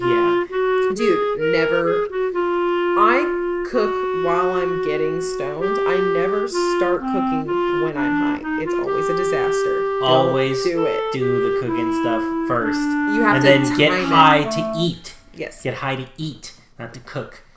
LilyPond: \new Staff \with { instrumentName = "clarinet" } { \time 4/4 \tempo 4 = 129 f'4 fis'4 gis'4 ais'4 | gis'8 fis'8 f'2. | fis'1 | g'2 f'4 c'4 |
f'4 d'4 dis'8 f'8 g'4~ | g'2. a'4 | g'4 e'2 d'4~ | d'2 cis'4 a4 | }